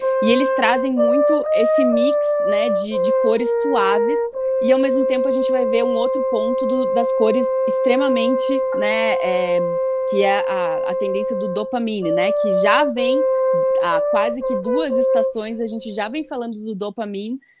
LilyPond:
\new Staff \with { instrumentName = "horn" } { \time 4/4 \tempo 4 = 125 c''2 d''4 dis''4 | d''2 c''4 ais'4~ | ais'4 c''2.~ | c''1~ |
c''1~ | c''1~ | c''4 d''2 c''4~ | c''4 d''4 c''8 b'8 c''4 | }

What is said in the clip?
E eles trazem muito esse mix, né, de, de cores suaves e ao mesmo tempo a gente vai ver um outro ponto do, das cores extremamente, né, é, que é a, a tendência do dopamine, né, que já vem há quase que duas estações a gente já vem falando do dopamine,